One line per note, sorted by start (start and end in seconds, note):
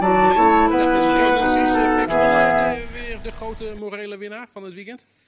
0.00 0.34 F#3
0.00 0.34 F#4
0.00 0.34 D5
0.00 0.69 A5
0.34 0.69 A3
0.34 1.37 E4
0.34 0.69 C#5
0.69 1.38 B3
0.69 1.73 B4
0.69 2.05 F#5
1.37 2.07 B2
1.37 2.06 D#4
1.73 2.07 A4
2.05 2.76 E3
2.05 2.79 B3
2.05 2.77 G#4
2.05 2.74 E5